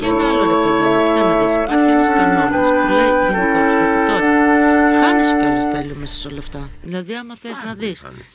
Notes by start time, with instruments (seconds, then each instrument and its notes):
0.00 bassoon A3, clarinet E4, flute C#5, oboe C#5
0.83 flute E5
1.66 clarinet D4, bassoon D4, oboe A4, flute F#5
2.06 bassoon C#4
2.50 bassoon B3, oboe B4, flute G5
3.32 bassoon C#4, clarinet E4, oboe A4
4.16 bassoon D4, clarinet D4, flute F#5